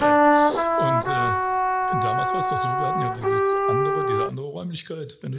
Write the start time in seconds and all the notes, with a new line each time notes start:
0.00 D4
0.56 E4
1.05 F#4
3.23 G4